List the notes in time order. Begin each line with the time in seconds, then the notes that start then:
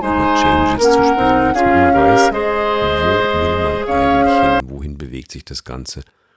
0.00 G#3 D#4 C5 G#5
0.77 A#3 C#4 A#4 F#5
1.16 C4 D#4
1.53 C#4 F4 G#4 F5
1.93 G4 A#4
2.30 G#3 G#4 C5 D#5
3.85 C#4 C#5 F5
4.25 C5